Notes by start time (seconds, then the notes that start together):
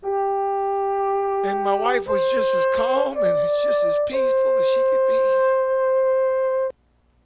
0.03 G4
2.06 C5
3.14 D5
4.12 C5